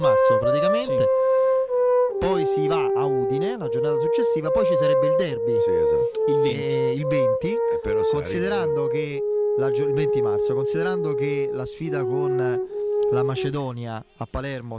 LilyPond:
\new Staff \with { instrumentName = "horn" } { \time 4/4 \tempo 4 = 142 c''4 d''4 c''2 | b'4 g'2.~ | g'8 ais'2 c''4.~ | c''8 ais'2 a'4 ais'8~ |
ais'8 c''4 ais'4 a'4 ais'8~ | ais'4. gis'2~ gis'8~ | gis'1 | fis'2 gis'4. fis'8 | }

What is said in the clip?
marzo praticamente. Poi si va a Udine la giornata successiva, poi ci sarebbe il derby. Sì, esatto. il 20. Eh, il 20 Eh, considerando che la il 20 marzo, considerando che la sfida con la Macedonia a Palermo